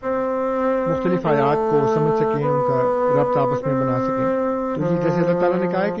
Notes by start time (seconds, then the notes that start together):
0.02 C4
1.23 A3
2.41 B3
3.61 C4
4.78 F3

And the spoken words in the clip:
مختلف آیات کو سمجھ سکیں ان کا ربط آپس میں بنا سکیں۔ تو یہ جیسے اللہ تعالیٰ نے کہا ہے کہ